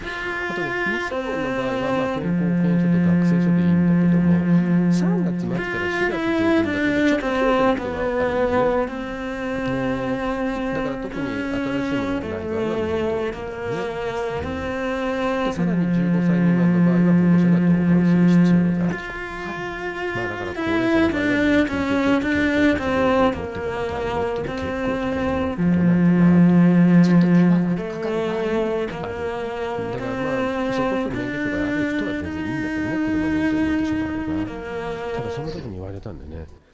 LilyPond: \new Staff \with { instrumentName = "cello" } { \time 4/4 \tempo 4 = 54 f'4 c'4 f2~ | f4 f'8 e'8 d'8 c'8 b4 | c'2 cis'4 a4 | ais4 c'4 f2~ |
f4 f'4. e'8 d'8 cis'8 | d'8 c'8 ais4 c'4 f4~ | f4 a4 ais4 c'4 | d'4 dis'2 ais4 | }